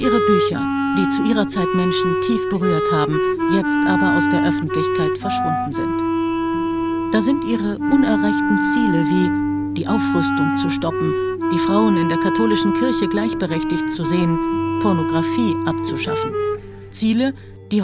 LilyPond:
\new Staff \with { instrumentName = "clarinet" } { \time 4/4 \tempo 4 = 116 gis'4 cis'2 fis'4~ | fis'4 gis'4 fis'8 e'8 d'4~ | d'4 fis'4 b4 e'4~ | e'2. d'4~ |
d'2. cis'4~ | cis'4 fis'4 e'2~ | e'2 dis'4 e'4~ | e'2. a'8 gis'8 | }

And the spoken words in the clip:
ihre Bücher, die zu ihrer Zeit Menschen tief berührt haben, jetzt aber aus der Öffentlichkeit verschwunden sind. Da sind ihre unerreichten Ziele wie die Aufrüstung zu stoppen, die Frauen in der katholischen Kirche gleichberechtigt zu sehen, Pornografie abzuschaffen. Ziele, die